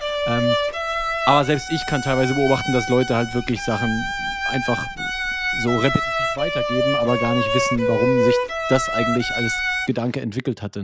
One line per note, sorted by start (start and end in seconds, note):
0.00 0.71 D5
0.73 1.42 E5
1.42 3.54 F#5
3.55 4.96 G5
4.96 5.67 F#5
5.67 6.37 E5
6.37 7.07 D5
7.07 7.77 C#5
7.77 8.48 B4
8.48 9.19 E5
9.19 9.87 F#5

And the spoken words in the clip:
Ähm, aber selbst ich kann teilweise beobachten, dass Leute halt wirklich Sachen einfach so repetitiv weitergeben, aber gar nicht wissen, warum sich das eigentlich als Gedanke entwickelt hatte.